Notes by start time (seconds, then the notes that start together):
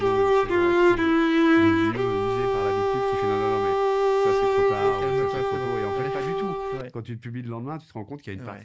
0.00 G4
0.49 F4
0.97 E4
1.95 G4